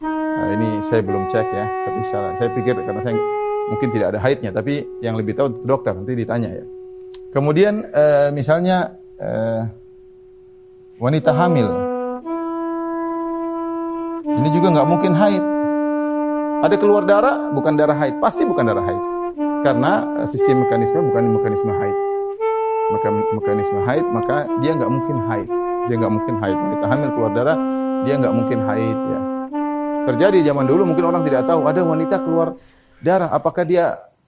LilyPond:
\new Staff \with { instrumentName = "saxophone" } { \time 4/4 \tempo 4 = 59 dis'4 fis'2 gis'4 | fis'1~ | fis'2. b4 | e'2 d'2~ |
d'2 f'4 d'4 | g'2 a'4 g'8 f'8 | e'4 f'8 e'8 d'4 c'4~ | c'4 d'4 c'2 | }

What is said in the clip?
Uh, ini saya belum cek ya. Tapi secara saya pikir karena saya mungkin tidak ada haidnya. Tapi yang lebih tahu dokter nanti ditanya ya. Kemudian uh, misalnya uh, wanita hamil. Ini juga nggak mungkin haid. Ada keluar darah, bukan darah haid. Pasti bukan darah haid. Karena eh, sistem mekanisme bukan mekanisme haid. Maka mekanisme haid, maka dia nggak mungkin haid. Dia nggak mungkin haid. Wanita hamil keluar darah, dia nggak mungkin haid ya. Terjadi zaman dulu mungkin orang tidak tahu ada wanita keluar darah, apakah dia